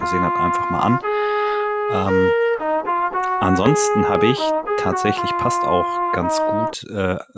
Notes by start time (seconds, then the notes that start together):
0.00 F4
1.03 G#4
2.06 A#4
2.59 D#4
2.85 F4
3.13 F#4
3.63 G#4
4.38 D#4
4.66 G#4
4.91 F#4
5.17 F4
6.21 D#4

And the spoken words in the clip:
gesehen habt, einfach mal an. Ähm, ansonsten habe ich tatsächlich passt auch ganz gut äh,